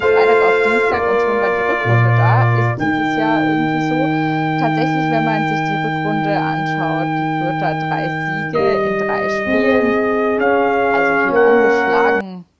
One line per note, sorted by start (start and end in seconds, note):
0.00 0.93 A3
0.00 2.77 F4
0.00 0.92 C5
0.00 0.92 F5
0.92 1.84 A#3
0.92 9.46 A#4
0.92 2.77 D5
1.84 2.76 A#2
2.77 8.54 D#3
2.77 10.38 D#4
2.77 8.54 G5
8.54 9.45 G3
8.54 10.39 D#5
9.45 10.37 C4
9.45 11.32 G#4
10.37 11.29 C#4
10.37 12.21 C#4
10.37 11.32 F5
11.29 12.21 A#3
11.29 12.21 A#4
11.29 12.21 F#5